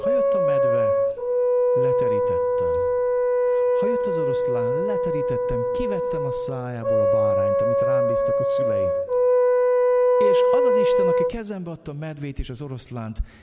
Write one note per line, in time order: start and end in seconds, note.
0.00 1.13 C#5
1.16 6.81 B4
6.81 9.08 C#5
9.08 11.33 B4